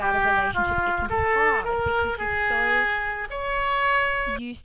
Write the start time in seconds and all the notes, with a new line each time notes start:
0.00 G4
0.53 F4
1.09 A4
1.64 A#4
2.17 G#4
3.30 C#5